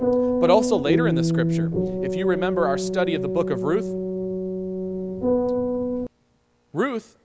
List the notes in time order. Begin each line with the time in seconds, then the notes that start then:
0.00 B3
0.85 E3
1.74 F#3
5.21 B3